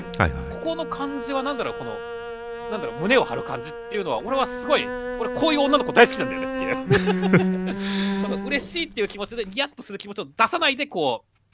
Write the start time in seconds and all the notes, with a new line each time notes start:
0.00 A#3
4.29 B3
6.00 C4
6.86 F#3
7.71 G3